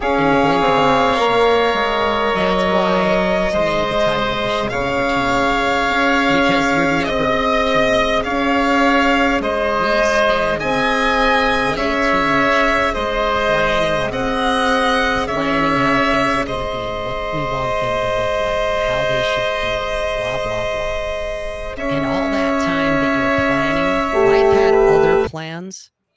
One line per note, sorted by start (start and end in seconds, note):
0.00 0.60 C#4
0.00 1.16 G#4
0.00 3.52 C#5
0.00 2.35 F5
0.60 1.19 C4
1.16 1.73 A#3
1.16 3.51 A#4
1.73 2.32 G#3
2.34 3.51 F#3
2.34 4.69 D#5
3.52 4.70 G#3
3.52 24.11 G#4
3.52 4.70 C5
4.69 5.88 C#3
4.69 7.06 C#5
4.69 7.04 F5
5.88 7.06 C#4
7.04 8.25 C4
7.04 8.22 D#5
7.04 8.24 D#5
8.23 9.39 C#4
8.23 9.42 C#5
8.23 9.41 F5
9.39 10.57 G#3
9.39 10.59 C5
9.39 10.59 D#5
10.59 11.75 C4
10.59 11.76 D#5
10.59 11.76 G#5
11.75 12.92 C#4
11.75 12.93 C#5
11.75 12.94 E5
12.93 14.10 G#3
12.93 14.11 C5
12.93 14.11 D#5
14.10 15.28 C4
14.10 15.27 D#5
14.10 15.27 F#5
15.27 16.47 C#4
15.27 16.44 C#5
15.27 16.45 E5
16.46 21.76 G#3
16.46 21.76 C5
16.46 21.76 D#5
21.76 24.11 C#4
21.76 24.70 C#5
21.76 25.27 E5
24.12 25.27 A3
24.12 25.27 G4
24.70 25.27 B4